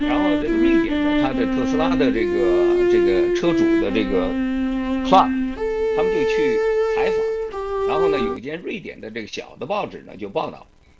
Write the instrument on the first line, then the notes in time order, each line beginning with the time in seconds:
viola
0.00 D4
0.46 E4
0.88 D4
1.30 C4
2.15 F4
3.42 E4
3.86 C4
5.56 A4
7.51 G4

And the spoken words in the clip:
然后这个瑞典呢，它的特斯拉的这个这个车主的这个 club。他们就去采访，然后呢，有一间瑞典的这个小的报纸呢就报道，